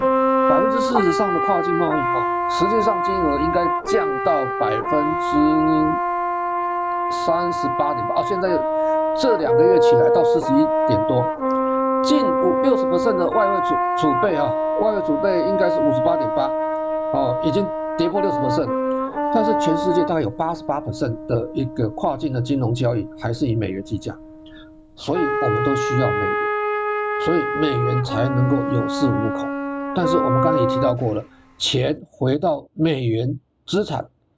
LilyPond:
\new Staff \with { instrumentName = "trombone" } { \time 4/4 \tempo 4 = 62 c'4 g'4 f'2 | g'4 f'2.~ | f'8. dis'4 ais4 dis'4 c'16~ | c'4.~ c'16 f'4 dis'4~ dis'16~ |
dis'2~ dis'8. d'8 c'8 d'16~ | d'8. dis'2.~ dis'16~ | dis'2 gis'2~ | gis'4 cis'2 c'4 | }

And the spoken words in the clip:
百分之四十上的跨境贸易啊，实际上金额应该降到百分之三十八点八啊，现在这两个月起来到四十一点多，近五六十%的外汇储储备啊，外汇储备应该是五十八点八哦，已经跌破六十%了。但是全世界大概有八十八%的一个跨境的金融交易还是以美元计价，所以我们都需要美元。所以美元才能够有恃无恐，但是我们刚才也提到过了，钱回到美元资产，